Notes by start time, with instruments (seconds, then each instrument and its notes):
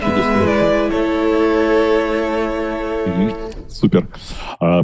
0.00 cello G#3, viola B3, violin B4 E5
0.44 viola E4, violin D5
0.90 cello A3, violin A4 C#5